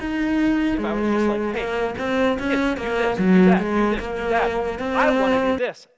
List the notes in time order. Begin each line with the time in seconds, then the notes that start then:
0.00 D#4
0.77 G#3
1.54 A#3
1.98 C4
2.39 C#4
2.77 A#3
3.17 F#3
3.58 G#3
3.99 A#3
4.79 C4